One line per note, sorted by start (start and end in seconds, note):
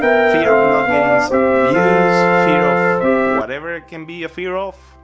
0.00 0.43 B3
0.00 0.43 A#4
0.00 0.86 E5
0.00 0.44 G5
0.43 0.85 A3
0.43 0.88 C4
0.43 1.30 F5
0.85 1.28 B3
0.85 1.30 D4
0.85 1.27 D5
1.27 1.73 C4
1.27 1.73 G4
1.27 3.41 C5
1.27 1.73 E5
1.73 3.02 F3
1.73 3.02 A4
1.73 2.99 F5
2.99 3.41 C4
2.99 3.41 G4
2.99 3.41 E5